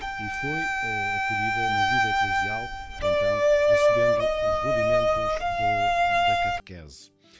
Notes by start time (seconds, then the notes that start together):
0.00 G5
3.01 D5
4.19 D#5
5.39 F5